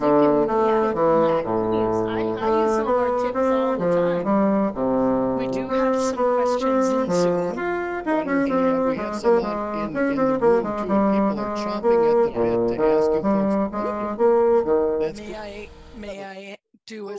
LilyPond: \new Staff \with { instrumentName = "bassoon" } { \time 4/4 \tempo 4 = 127 d4 a4 e4 a,4~ | a,4 a4 b4 c'4 | f4 g4 c2 | c'4 b4 c'4 f4 |
f'4 dis'8 cis'8 c'4 gis8 ais8 | gis4 cis'8 c'8 ais8 gis8 g4 | gis4 ais4 ais,4 dis4 | g4 gis4 ais4 dis4 | }